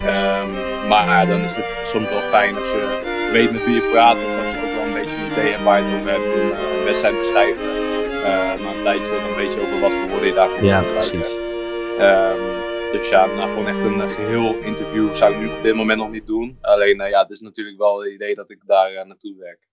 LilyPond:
<<
  \new Staff \with { instrumentName = "violin" } { \time 4/4 \tempo 4 = 119 d''4 dis''4 f''2 | g''4 dis''4 f''4 g''4 | f''2 g''8 f''8 dis''4 | c''4 dis''4 cis''4 dis''4 |
f''4 dis''2 f''4 | dis''2 d''2~ | d''1~ | d''4 dis''2. | }
  \new Staff \with { instrumentName = "violin" } { \time 4/4 b'4 c''2 d''4~ | d''4 c''4 ais'8 gis'8 g'4 | c''4 ais'2. | gis'4 c''4 ais'4 gis'4~ |
gis'8 ais'8 c''2~ c''8 ais'8 | a'8 ais'8 c''4 ais'2~ | ais'1~ | ais'1 | }
  \new Staff \with { instrumentName = "viola" } { \time 4/4 g'2 a'4 ais'4 | g'2 f'4 dis'4~ | dis'4 d'4 dis'8 d'8 dis'4~ | dis'8 f'8 fis'4 f'4 dis'4 |
cis'4 dis'4 gis'8 fis'8 f'4 | fis'4 f'2.~ | f'2. g'4 | gis'8 f'8 g'2. | }
  \new Staff \with { instrumentName = "cello" } { \time 4/4 g4 c'4 f4 ais4 | b4 c'4 d'4 dis'4 | gis4 ais4 dis4 g4 | gis4 a4 ais4 c'4 |
cis'4 gis2 cis'4 | c'8 ais8 a4 ais2~ | ais2 gis4 g4 | ais4 dis2. | }
>>